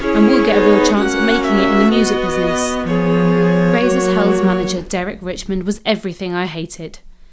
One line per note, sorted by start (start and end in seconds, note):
0.00 0.48 C#4
0.00 0.48 E4
0.00 0.96 G#4
0.00 0.96 C#5
0.48 0.94 B3
0.48 0.94 D#4
0.94 1.88 A#3
0.94 1.90 C#4
0.94 2.87 F#4
0.94 1.43 F#5
1.43 1.90 E5
1.88 2.84 B3
1.88 3.82 B3
1.88 2.86 D#5
2.84 3.79 F3
2.84 3.81 G#4
2.84 4.77 C#5
3.80 4.76 F#3
3.80 4.78 A#3
3.80 4.76 F#4